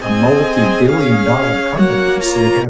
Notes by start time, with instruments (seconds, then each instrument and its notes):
0.00 cello C4, viola G#4, violin D#5 G#5
0.85 cello C#4, violin C#5 F5
1.77 cello A#3, viola F#4, violin F#5
2.20 viola F4, violin A#5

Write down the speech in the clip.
a multi billion dollar company. So we had